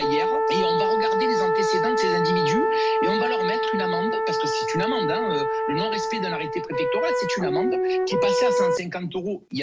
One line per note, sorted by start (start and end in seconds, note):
0.00 6.71 A4
6.71 7.39 B4
7.41 8.10 F#4
8.10 8.77 B4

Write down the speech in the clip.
hier, et on va regarder les antécédents de ces individus et on va leur mettre une amende, parce que c'est une amende, hein, euh, le non-respect d'un arrêté préfectoral, c'est une amende qui est passée à 150 euros il y